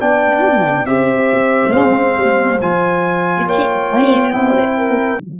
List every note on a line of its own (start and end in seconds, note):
0.00 0.85 B3
0.00 0.86 D4
0.00 0.87 D5
0.00 0.86 G5
0.85 1.72 C4
0.85 1.71 G4
0.85 3.45 C5
0.85 1.72 E5
1.71 2.16 G#3
1.71 2.58 C4
1.71 2.59 F5
2.16 2.60 G3
2.61 3.45 F3
2.61 4.31 F4
2.61 3.48 G#5
3.45 4.32 A#3
3.45 4.32 C#5
3.45 5.20 G5
4.31 5.20 C4
4.31 5.18 E4
4.31 4.77 C5
4.77 5.20 A#4